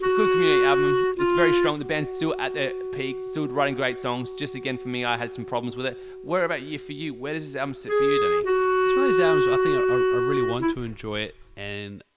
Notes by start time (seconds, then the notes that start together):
0.00 F#4
1.16 F4
1.71 F#4
7.86 G#4
8.43 F#4
10.59 E4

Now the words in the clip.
Good community album. It's very strong. The band's still at their peak, still writing great songs. Just again, for me, I had some problems with it. Where about you for you? Where does this album sit for you, Danny? It's one of those albums I think I, I really want to enjoy it, and